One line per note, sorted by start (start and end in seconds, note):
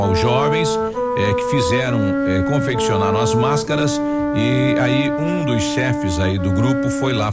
0.00 0.91 A3
0.93 1.83 B3
1.84 2.72 C#4
2.72 3.63 A3
3.66 6.35 D4
6.35 7.26 C#4